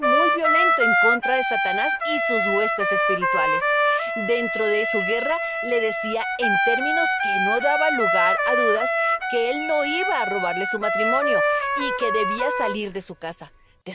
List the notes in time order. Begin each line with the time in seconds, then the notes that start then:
0.01 D5
0.43 E5
0.79 F5
1.22 G5
2.00 E5
2.79 D5
3.21 C5
3.60 D5
3.99 E5
6.19 F#5
6.41 G5
6.79 F#5
7.19 G5
7.60 F#5
7.99 E5
8.37 D5
8.78 E5
9.21 F#5
10.81 E5
11.21 D5
11.60 C#5
11.79 B4
11.99 C#5
12.38 B4